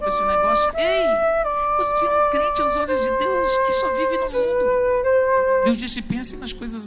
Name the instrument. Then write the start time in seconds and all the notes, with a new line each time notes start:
flute
0.00 D5
0.73 E5
1.44 D5
2.87 C5
4.32 B4
5.04 C5